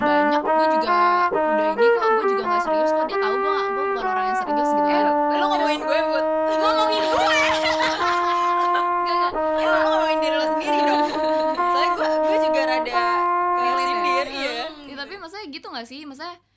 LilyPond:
\new Staff \with { instrumentName = "trombone" } { \time 4/4 \tempo 4 = 135 d'4 dis'4 f'4 dis'4 | ais'8 a'8 g'8 f'8 dis'4 g'4~ | g'4 fis'4 d'2~ | d'4 dis'2.~ |
dis'2 f'2~ | f'4 dis'2. | d'4 dis'4 f'4 dis'4~ | dis'4 f'2. | }